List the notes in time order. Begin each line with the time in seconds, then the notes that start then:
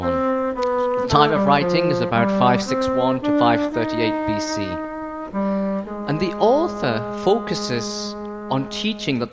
0.01 C4
0.54 B3
1.08 A3
1.33 G3
1.58 F3
2.13 G3
2.65 C4
3.22 D4
3.71 D#4
5.32 G3
5.84 G#3